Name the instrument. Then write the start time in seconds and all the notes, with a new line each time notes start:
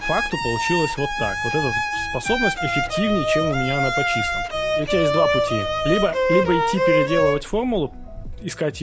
violin
0.00 G#5
0.31 A#5
0.97 G#5
2.23 G5
2.56 F5
2.89 D#5
3.52 F5
4.50 D#5
4.87 D5
5.47 D#5
6.13 C5
6.45 A#4
6.75 C5
7.07 C#5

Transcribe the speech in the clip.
факту получилось вот так. Вот эта способность эффективнее, чем у меня она по числам. И у тебя есть два пути. Либо, либо идти переделывать формулу, искать